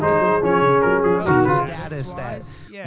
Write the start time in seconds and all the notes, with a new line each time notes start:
0.00 G#3 D#4 G#4 C5
0.19 F#3
0.41 F3 C#4 C#5
0.61 C#3
0.81 F#3 A#4
1.03 F3 G#4
1.22 D#3 F#4 A#4
1.43 C#3 F4 B4